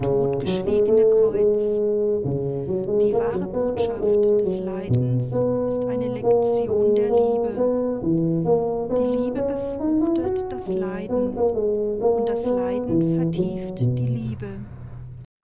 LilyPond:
\new Staff \with { instrumentName = "tuba" } { \time 4/4 \tempo 4 = 135 cis4 fis8 gis8 a4 gis4~ | gis4 cis4 fis8 gis8 ais8 fis8 | b8 ais8 gis4 fis4 b,4 | b2 ais4 gis4 |
ais4 b4 e4 ais4 | b4 cis'4 dis'8 e'8 fis'4 | fis4 b8 ais8 gis4 ais4 | b4 e4 fis4 b,4 | }